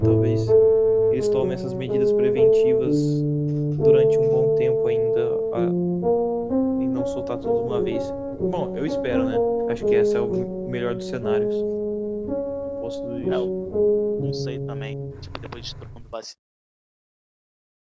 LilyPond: \new Staff \with { instrumentName = "tuba" } { \time 4/4 \tempo 4 = 127 a,4 a4. gis8 fis4 | gis4 a4 d2 | a2.~ a8. f16~ | f8. ais4 c'4 cis'4 ais16~ |
ais16 gis16 fis16 cis'4 fis4 cis'8 c'8 ais16~ | ais8. gis4 fis2 gis16~ | gis2 cis'2 | fis4 gis4 cis2 | }